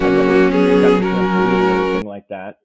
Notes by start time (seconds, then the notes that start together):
0.00 F#3 A#3 C#4 F#4
0.50 B3 G#4
1.00 C#4 F#4 A#4